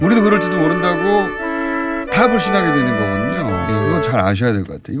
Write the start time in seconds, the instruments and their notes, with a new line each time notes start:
0.00 bassoon D4, clarinet F#4, oboe A4, flute D5
1.37 bassoon C#4, clarinet E4, flute E5
2.06 bassoon B3, clarinet B4, oboe D5, flute F#5
2.42 bassoon A3
2.78 bassoon G3, flute E5
3.45 bassoon A3, clarinet A4, oboe C#5
3.78 clarinet G4
3.96 clarinet A4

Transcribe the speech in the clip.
우리도 그럴지도 모른다고 다 불신하게 되는 거거든요. 네. 그거 잘 아셔야 될 것 같아요.